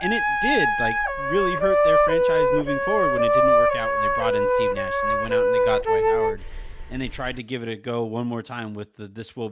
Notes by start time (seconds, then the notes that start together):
0.00 G#5
1.06 C#5
1.60 D5
2.08 B4
2.65 C#5
3.17 D5
3.69 C#5
4.21 B4
4.74 C#5
5.29 B4
5.85 A4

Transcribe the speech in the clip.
and it did like really hurt their franchise moving forward when it didn't work out when they brought in Steve Nash and they went out and they got Dwight Howard and they tried to give it a go one more time with the this will